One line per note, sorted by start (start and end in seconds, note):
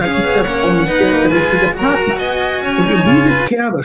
0.00 0.22 C#4
0.00 0.44 G#4
0.00 0.86 C#5
0.00 0.43 F5
0.22 0.44 B3
0.43 0.86 A#3
0.43 0.87 C#4
0.43 1.28 F#5
0.86 1.08 B3
0.86 1.31 D#4
0.86 1.73 B4
1.10 1.32 A#3
1.28 1.77 G#3
1.28 1.74 F4
1.28 1.72 G#5
1.74 2.18 F#3
1.74 2.82 F#4
1.74 2.18 A#4
1.74 2.18 A#5
2.18 2.60 B3
2.18 2.62 D#5
2.18 3.48 G#5
2.60 3.04 C#4
2.60 3.28 C#5
2.85 3.05 D#4
3.04 3.48 C#3
3.04 3.48 F4
3.28 3.48 B4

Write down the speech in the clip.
dann ist das auch nicht der richtige Partner. Und in diese Kerbe